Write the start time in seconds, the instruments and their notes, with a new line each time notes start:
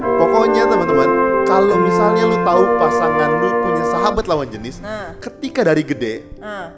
0.00 tuba A#3, trombone E4, horn G4, trumpet C5
0.44 trombone D4
0.84 tuba A3, trombone C4, horn F4
1.29 horn G4
1.67 tuba F3, trombone F4, horn A4
2.51 tuba A#3, horn A#4, trumpet D5